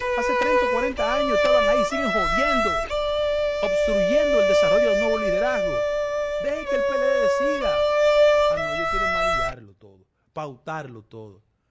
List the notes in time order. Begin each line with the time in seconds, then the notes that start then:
0.00 B4
0.97 D5
1.90 E5
2.89 D5
6.66 C#5
7.61 D5
8.56 E5